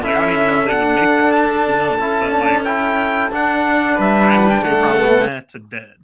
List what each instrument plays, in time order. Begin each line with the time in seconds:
0.00 cello C#4, trombone E4, violin A4, trumpet E5
0.65 trombone D4, cello D4, trumpet F#5
1.31 trumpet A5
1.98 cello C#4, trombone E4
2.31 trombone D4
2.64 trombone E4, trumpet G5
3.31 cello D4, trombone D4, trumpet F#5
3.95 cello G3, violin B4, trumpet E5
4.30 trumpet F#5
4.49 trumpet G5
4.62 cello A3, violin A4, trumpet F#5
4.97 trombone B3